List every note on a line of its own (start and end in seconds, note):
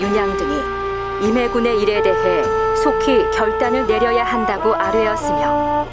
0.00 1.94 G4
1.94 3.89 A4
3.89 4.54 F#4
4.57 5.21 E4
5.21 5.86 D4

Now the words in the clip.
윤양 등이 임해군의 일에 대해 속히 결단을 내려야 한다고 아뢰었으며